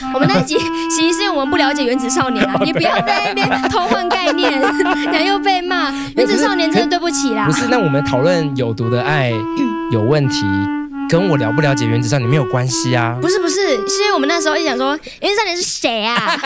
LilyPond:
\new Staff \with { instrumentName = "clarinet" } { \time 4/4 \tempo 4 = 128 c'4 e'2 d'4 | c'2 ais4 c'4 | ais4 d'2. | cis'4 d'2 cis'4~ |
cis'2~ cis'8. fis'4 e'16~ | e'4.~ e'16 d'4. cis'8 d'16~ | d'2 fis'4 e'4 | fis'4 g'2. | }